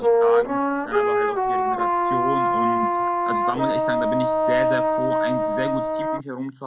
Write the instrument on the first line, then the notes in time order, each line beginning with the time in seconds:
trombone
0.00 A#3
0.45 C#4
0.91 G#4
1.35 F#4
1.78 F4
3.57 D#4